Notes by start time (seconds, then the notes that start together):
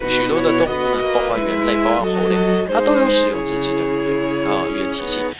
0.00 B2 D#4 F#4 B4
0.34 E4 C#5
0.64 B3 F#4 D#5
0.71 B4
0.99 A#3
1.34 G#3 E4 E5
1.98 F#3 F#4 A4 D#5
2.66 G#3 D#4 G#4 C5
3.32 C#3 E4 C#5
4.66 C#4
4.99 B3 D#4